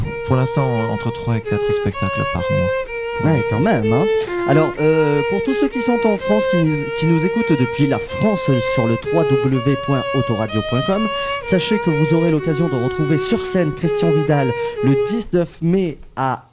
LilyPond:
\new Staff \with { instrumentName = "violin" } { \time 4/4 \tempo 4 = 126 ais'2. gis'4 | cis''4 c''4 ais'2 | a'4 f'4 ais'4. gis'8 | ais'4 c''4 ais'2~ |
ais'4 c''2 gis'4 | cis''2 dis''4 cis''4 | ais'2 fis'2~ | fis'4 gis'4 ais'4 gis'4 | }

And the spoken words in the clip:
pour l'instant, entre 3 et 4 spectacles par mois. Ouais, quand même. Hein. Alors, euh, pour tous ceux qui sont en France, qui, nous- qui nous écoutent depuis la France sur le www.autoradio.com, sachez que vous aurez l'occasion de retrouver sur scène Christian Vidal le 19 mai à